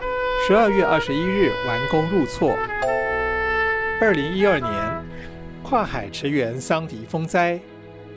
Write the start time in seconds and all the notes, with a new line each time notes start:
0.00 B4
0.66 A#4
1.05 B4
2.47 A4
2.67 G#4
2.86 A4
4.38 G#4
4.60 E4